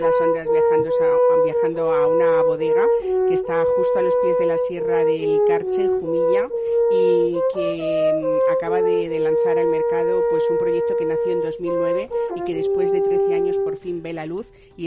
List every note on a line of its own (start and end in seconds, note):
0.00 0.42 B4
0.45 0.86 A#4
0.86 1.51 B4
1.51 1.72 A#4
1.74 2.58 B4
2.58 3.01 A#4
3.01 3.43 F#4
3.43 4.73 B4
4.76 5.18 A#4
5.18 5.59 G#4
5.59 6.03 F#4
6.04 6.47 B4
6.50 7.32 A#4
7.32 7.54 C5
7.54 7.76 D5
7.78 8.21 D#5
8.21 8.64 C5
8.64 9.07 A4
9.07 11.64 A#4
11.64 12.07 C5
12.10 12.29 A#4
12.29 12.51 F4
12.51 13.81 G4